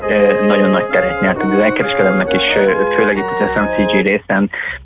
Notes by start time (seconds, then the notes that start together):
0.00 G#3 G#4 C5 D#5
0.88 C#4 C#5 F5
1.15 C5
1.35 D#4 F#4 A#4 F#5
1.57 C5
1.78 C#4 G#4 C#5 F5
2.02 B3
2.26 A#3 C#4 F#5
2.47 D#4
2.67 G#3 F4 B4 G#5
3.14 F#3 F#4 A#4 A#5
3.58 D#4 C5 G#5
3.83 G#3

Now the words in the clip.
nagyon nagy teret nyert. Az elkereskedelemnek is, főleg itt az FMCG részen